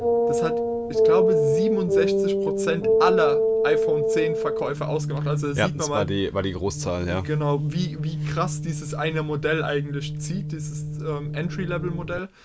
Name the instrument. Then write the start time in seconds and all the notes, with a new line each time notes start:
tuba
0.00 A#3
0.93 A3
1.87 G3
2.82 A3
4.67 D3